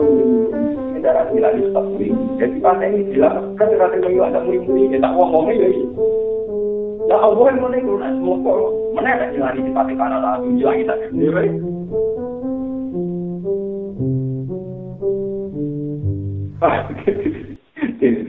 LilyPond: \new Staff \with { instrumentName = "tuba" } { \time 4/4 \tempo 4 = 116 a4 d'8 c'8 b8 a8 g4 | c'4 g2 a4 | b4 c'4. b4 a8~ | a8 gis4 a4 b4 c'8~ |
c'8 a4 b4 c'4. | b8 a4 e4 f8 a8 b8 | c'4 f4 g4 c4 | fis4 g4 d4 g,4 | }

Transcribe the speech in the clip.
muri-muri, ini darah ngilangi sifat muri-muri. Jadi pas ini bilang, berarti rasa ada muri-muri, ya tak ngomongnya ya. Lah aku kan ngene kok nak mau kok mana ada nyari pati kana ta tunjangi tak sendiri. Ten